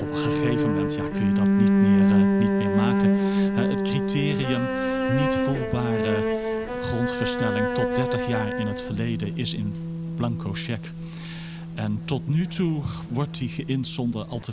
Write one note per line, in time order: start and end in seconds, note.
0.00 1.11 D3
1.11 4.42 G3
4.42 5.54 C4
5.57 6.67 A3
6.67 8.89 B3
8.89 14.42 E3